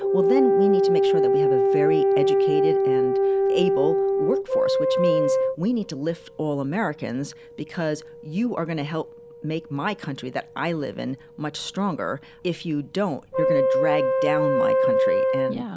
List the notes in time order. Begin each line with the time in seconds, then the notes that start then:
0.00 G4
4.47 C5
5.58 A#4
13.32 C5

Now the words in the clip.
Well, then we need to make sure that we have a very educated and able workforce, which means we need to lift all Americans because you are going to help make my country that I live in much stronger. If you don't, you're going to drag down my country, and Yeah.